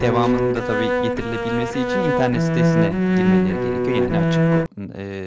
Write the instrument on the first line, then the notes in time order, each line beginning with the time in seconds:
cello
0.00 B2
0.59 B3
1.19 A#3
1.74 B3
2.34 E3
2.91 F#3
3.52 B2
4.09 E3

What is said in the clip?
Devamının da tabii getirilebilmesi için internet sitesine girmeleri gerekiyor. Yani açık e,